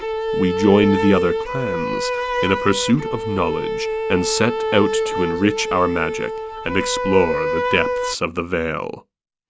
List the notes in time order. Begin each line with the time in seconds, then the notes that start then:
0.00 A4
1.45 B4
2.98 A4
6.67 B4